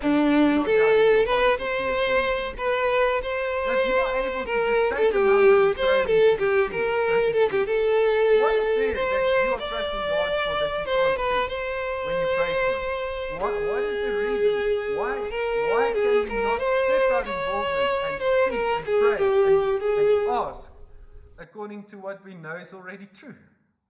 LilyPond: \new Staff \with { instrumentName = "violin" } { \time 4/4 \tempo 4 = 94 d'4 a'4 b'8 c''4. | b'4 c''2 ais'8. a'16 | g'4 c''8 a'8 g'8 ais'4 a'16 g'16 | a'2 c''4 d''4~ |
d''4 c''8 b'8 c''2~ | c''4 gis'2. | ais'4 gis'8 ais'8 c''4 cis''4~ | cis''8 c''8 ais'8 gis'8 g'4 gis'4 | }